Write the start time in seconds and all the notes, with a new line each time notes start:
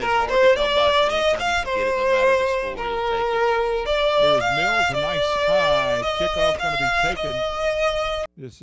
0.00 A#4
0.29 C5
0.56 D5
1.09 D#5
1.39 F5
1.64 C5
2.77 A#4
3.85 D5
4.40 F5
4.93 D5
6.02 D#5
6.59 F5
7.16 D#5